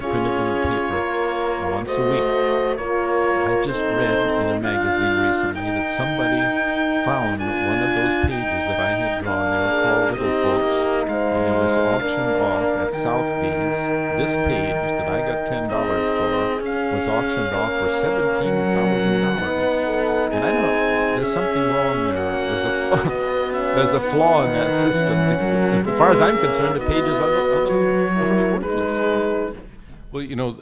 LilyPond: <<
  \new Staff \with { instrumentName = "oboe" } { \time 4/4 \tempo 4 = 65 cis''2 dis''4 cis''4 | c''4 f''4 g''2 | gis''4 g''4 f''4 dis''4 | f''2 g''2~ |
g''4 dis''4 f''2 | fis''2 gis''4 e''4 | fis''4 dis''8 e''8 fis''2 | e''4 dis''4 cis''4 b'4 | }
  \new Staff \with { instrumentName = "horn" } { \time 4/4 gis'4 ais'4 c''4 ais'4 | a'4 ais'2.~ | ais'2~ ais'8 gis'8 g'4 | c''4 ais'2.~ |
ais'4 gis'2 ais'4~ | ais'4 b'8 a'8 gis'2 | fis'2 b'4. ais'8 | gis'4 fis'8 b'4 ais'8 gis'4 | }
  \new Staff \with { instrumentName = "horn" } { \time 4/4 f'2 fis'4 f'4 | dis'4 f'4 dis'2 | f'4 dis'4 d'4 dis'4~ | dis'4 d'4 dis'2~ |
dis'2 cis'2~ | cis'4 dis'2 cis'4~ | cis'4 b8 cis'8 dis'4 cis'4 | b8 cis'8 dis'16 e'16 fis'4 e'8 dis'4 | }
  \new Staff \with { instrumentName = "cello" } { \time 4/4 cis'4 ais4 a4 ais4 | c'4 d'4 dis'2 | d'4 dis'4 ais4 c'8 ais8 | gis4 ais4 dis2~ |
dis4 c'4 cis'4 ais4 | fis4 b4 c'4 cis'4 | ais4 b4. dis8 e8 fis8 | gis8 ais8 b4 fis4 gis4 | }
>>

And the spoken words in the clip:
printed them in paper uh, once a week. I just read in a magazine recently that somebody found one of those pages that I had drawn. They were called Little Folks, and it was auctioned off at Sotheby's. This page that I got $10 for was auctioned off for $17,000. And I don't, there's something wrong there. There's a. there's a flaw in that system because, as far as I'm concerned, the page is utter, utterly, utterly worthless. Well, you know,